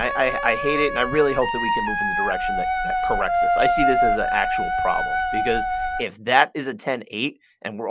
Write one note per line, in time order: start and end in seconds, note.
0.02 1.40 C#5
1.41 1.86 A#5
1.86 2.31 G#5
2.31 3.23 F#5
3.25 4.16 F5
4.16 6.01 F#5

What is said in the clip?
I, I I hate it, and I really hope that we can move in the direction that that corrects this. I see this as an actual problem because if that is a 10-8 and we're